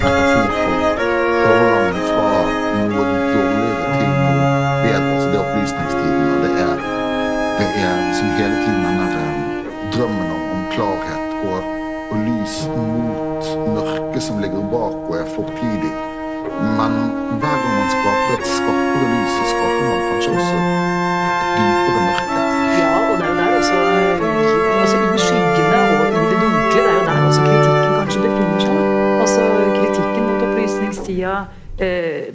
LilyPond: <<
  \new Staff \with { instrumentName = "violin" } { \time 4/4 \tempo 4 = 62 f''8 dis''8 cis''4 dis''4 f''4~ | f''2. gis''4~ | gis''2 g''2~ | g''1~ |
g''2 a''4 ais''4~ | ais''4 a''2. | f''4 e''4 f''4 e''4 | d''4 b'2. | }
  \new Staff \with { instrumentName = "trumpet" } { \time 4/4 gis'4 ais'4 gis'2~ | gis'1 | ais'1~ | ais'1~ |
ais'2 c''4 cis''4~ | cis''4 c''2 e''4 | d''4 cis''4 d''4 cis''4 | a'4 g'2. | }
  \new Staff \with { instrumentName = "horn" } { \time 4/4 cis'8 dis'8 f'4 dis'4 cis'4~ | cis'2 f'4 dis'4 | f'2 dis'2~ | dis'1~ |
dis'2. f'4~ | f'2. e'4 | f'8 g'8 a'2~ a'8 g'8 | fis'4 d'2. | }
  \new Staff \with { instrumentName = "double bass" } { \time 4/4 cis'8 c'8 ais4 c'4 cis'4 | cis2 cis'4 c'4 | d'2 dis'2~ | dis'4 dis2. |
dis'4 cis'4 c'4 cis'4 | ais4 f4 f'4 cis'4 | d'4 a8 g8 f8 g8 a4 | d4 g2. | }
>>